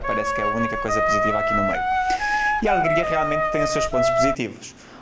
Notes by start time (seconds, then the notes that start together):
0.03 C#5
0.87 D#5
1.29 E5
1.73 F#5
2.18 G#5
2.65 F#5
2.84 E5
3.02 D#5
3.91 E5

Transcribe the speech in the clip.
parece que é a única coisa positiva aqui no meio. E a alegria realmente tem os seus pontos positivos.